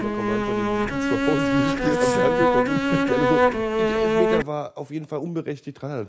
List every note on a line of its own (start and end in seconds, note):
0.00 0.88 G#3
0.89 1.77 C#4
1.78 2.66 B3
2.66 3.08 C#4
3.08 3.52 B3
3.52 4.40 A3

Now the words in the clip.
bekommen haben, von den lieben zu Hause, die das Spiel am Fernsehen gucken, die alle so, der Elfmeter war auf jeden Fall unberechtigt dran.